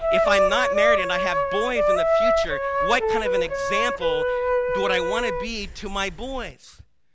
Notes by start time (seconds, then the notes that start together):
0.00 E5
0.25 D5
0.49 C#5
0.74 D5
0.97 C#5
1.75 D5
1.95 E5
2.48 C#5
2.99 A4
3.22 B4
3.48 C#5
4.00 B4